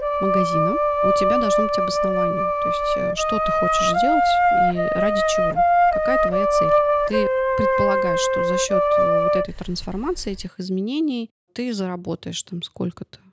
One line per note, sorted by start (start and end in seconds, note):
0.00 3.15 D5
3.15 3.93 D#5
3.93 4.72 F5
4.74 5.53 D#5
5.55 5.91 F5
5.91 6.31 D#5
6.31 7.10 D5
7.11 8.68 C5
8.68 9.47 D5